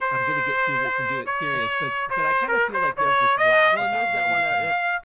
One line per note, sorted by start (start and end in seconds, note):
0.00 1.25 C5
1.25 2.09 C#5
2.10 2.48 C5
2.48 2.69 A#4
2.73 2.94 C5
2.97 3.37 C#5
3.37 3.76 D#5
3.76 5.02 F5